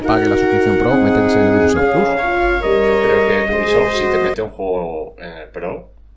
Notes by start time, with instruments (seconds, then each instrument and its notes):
0.00 tuba D#4, horn F#4, viola A#4, trumpet F#5
0.88 tuba C4, horn D#4, viola G#4
1.75 tuba C#4, horn C#4, trumpet F5
2.18 horn F4, viola C#5
2.60 tuba G3, horn A#4, trumpet D#5
3.50 tuba G#3, horn G#4, viola C5
3.92 horn F#4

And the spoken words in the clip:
pague la suscripción Pro meterse en el Ubisoft Plus. yo creo que Ubisoft, si te mete un juego en el Pro,